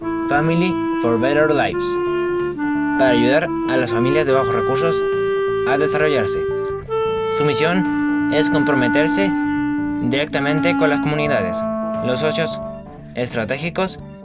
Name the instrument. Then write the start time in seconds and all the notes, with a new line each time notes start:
clarinet
0.00 E4
1.70 F4
2.54 D4
3.42 E4
3.86 F4
4.25 G4
6.87 A4
7.71 D4
10.29 C#4
11.13 A3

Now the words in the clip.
Family for Better Lives para ayudar a las familias de bajos recursos a desarrollarse. Su misión es comprometerse directamente con las comunidades, los socios estratégicos